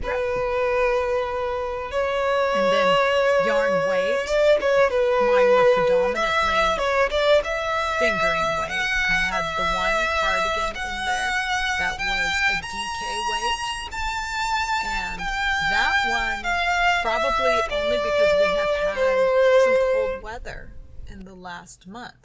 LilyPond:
\new Staff \with { instrumentName = "violin" } { \time 4/4 \tempo 4 = 95 b'2. cis''4~ | cis''2~ cis''8. d''8 cis''8 b'16~ | b'4.~ b'16 e''4 cis''8 d''8 e''16~ | e''4.~ e''16 fis''4 e''4~ e''16~ |
e''4 fis''2 g''4 | ais''2 a''2 | g''2 f''4 e''4 | d''2 c''2 | }